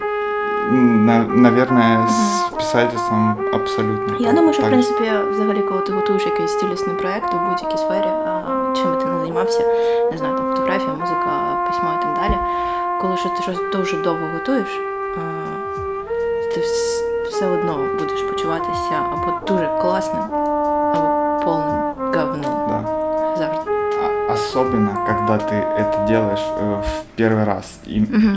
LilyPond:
\new Staff \with { instrumentName = "trombone" } { \time 4/4 \tempo 4 = 71 gis'4. g'8 f'4 dis'8 f'8 | g'4 gis'4 g'4 gis'4 | g'8 f'8 dis'4 c'4 ais4 | c'4 f'2. |
g'2. ais'4~ | ais'8 gis'8 g'4 f'4 dis'4 | d'2 c'8 d'8 dis'4 | gis'4 g'8 f'8 dis'2 | }